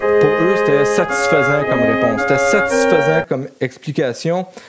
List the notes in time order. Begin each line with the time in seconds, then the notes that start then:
0.00 G#3 G#4 C5 D#5
1.07 C#4 C#5 F5
1.60 C4 D#5
2.16 C#4 C#5 F5
2.69 C4 A#4 G5
2.95 A#3